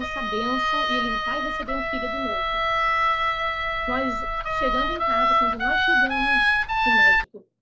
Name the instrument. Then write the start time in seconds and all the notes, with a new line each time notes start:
oboe
0.00 D#5
1.67 E5
4.44 D#5
4.99 E5
5.59 F#5
6.09 G#5
6.68 A5